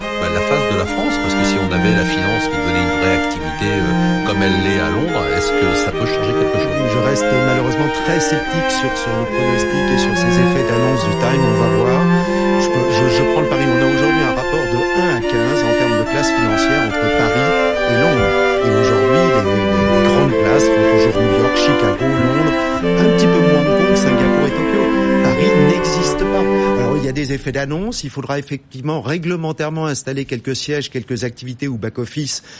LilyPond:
<<
  \new Staff \with { instrumentName = "violin" } { \time 4/4 \tempo 4 = 71 dis''4 f''4 g''4 f''4 | g''2 f''4 dis''4~ | dis''8 f''8 g''2 gis''4~ | gis''8 ais''4. a''2 |
g''4 a''4 ais''4 a''8 g''8 | f''4 g''8 f''8 e''4 d''4 | c''4 d''4 e''4 d''4~ | d''4 c''2 b'4 | }
  \new Staff \with { instrumentName = "violin" } { \time 4/4 c''4 ais'2.~ | ais'2 gis'4 g'4 | c''4 ais'4 c''2 | cis''4~ cis''16 c''2~ c''8.~ |
c''2 d''4 e''4 | d''2~ d''8 c''8 b'4 | a'4 g'8 f'8 e'4 a'4 | g'8 f'8 e'4 a'8 fis'8 g'4 | }
  \new Staff \with { instrumentName = "viola" } { \time 4/4 gis'4 d'4 dis'4 d'4 | dis'2~ dis'8 d'8 dis'4~ | dis'2. f'4~ | f'4 g'4. f'4. |
e'4 f'2 e'4 | a'4 g'2~ g'8 f'8 | e'4 d'4 c'2 | b4 c'4 d'2 | }
  \new Staff \with { instrumentName = "cello" } { \time 4/4 gis4. g8 f8 dis8 ais4 | dis8 f8 g8 gis8 ais4 dis4 | gis4 dis'8 d'8 c'8 ais8 gis8 g8 | f8 a8 e4 f8 g8 a4 |
c'4 f'4 d'4 cis'4 | d'8 c'8 b4 c'4 g4 | a4 b4 c'4 f4 | g4 a8 g8 fis8 d8 g4 | }
>>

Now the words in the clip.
bah, la face de la France Parce que si on avait la finance qui devenait une vraie activité euh, comme elle l'est à Londres, est-ce que ça peut changer quelque chose? Je reste malheureusement très sceptique sur sur le pronostic et sur ces effets d'annonce du Time. On va voir. Je, je, je prends le pari. On a aujourd'hui un rapport de 1 à 15 en termes de places financières entre Paris et Londres. Et aujourd'hui, les, les, les grandes places sont toujours New York, Chicago, Londres, un petit peu moins Hong Kong, Singapour et Tokyo. Paris n'existe pas. Alors il y a des effets d'annonce. Il faudra effectivement réglementairement installer quelques sièges, quelques activités ou back-office